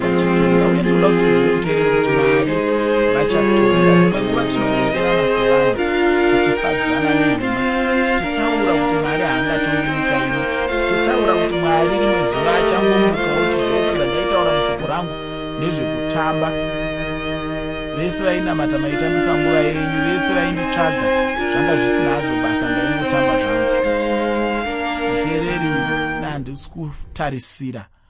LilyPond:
<<
  \new Staff \with { instrumentName = "violin" } { \time 4/4 \tempo 4 = 73 f'4 gis'4 ais'4 c''4 | cis''4 dis''2 f''4 | g''4 f''2 g''4~ | g''4 f''8 dis''8 d''4 dis''4 |
f''8 dis''8 d''4 dis''2~ | dis''2. f''4 | g''4 gis''2 g''4~ | g''4 f''2 g''4 | }
  \new Staff \with { instrumentName = "violin" } { \time 4/4 c'4 f'4 gis'8 g'8 gis'4~ | gis'4. ais'8 c''4 ais'4~ | ais'4 c''4 ais'2 | c''2 ais'2 |
c''4 ais'2.~ | ais'1~ | ais'4 c''4 ais'2 | c''2 ais'2 | }
  \new Staff \with { instrumentName = "viola" } { \time 4/4 gis4 c'4 dis'2 | f'4 dis'4 gis'4 f'4 | dis'8 d'8 c'4 d'4 dis'4~ | dis'4 f'2 g'4 |
f'2 g'2~ | g'2. f'4 | dis'2 f'4 dis'4~ | dis'2 d'4 ais4 | }
  \new Staff \with { instrumentName = "cello" } { \time 4/4 f2 dis4 gis4 | g8 f8 c4 c'4 d'4 | dis'4 f'4 ais4 dis'8 d'8 | c'8 ais8 a4 ais4 a8 g8 |
a4 ais4 dis2~ | dis2 dis'4 d'4 | cis'4 c'4 d'4 dis'8 d'8 | c'8 ais8 gis4 ais4 dis4 | }
>>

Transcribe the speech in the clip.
vachitonga uye ndoda kuti uzive muteereri kuti mwari vachatonga. Dzimwe nguva tinonyengerana sevanhu tichifadzana nenhema tichitaura kuti mwari haangatongi nyika ino tichitaura kuti mwari rimwe zuva achangomukawo kuti zvese zvandaitaura mushoko rangu ndezvekutamba. Vese vainamata maitambisa nguva yenyu vese vainditsvaga zvanga zvisina hazvo basa ndaingotamba zvangu. Muteereri ine handisi kutarisira